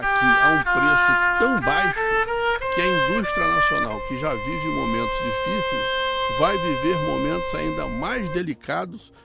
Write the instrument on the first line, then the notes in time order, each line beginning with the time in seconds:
oboe
0.01 G4
0.65 F4
1.61 G4
1.95 A4
2.26 A#4
2.60 C5
3.22 D5
3.89 C5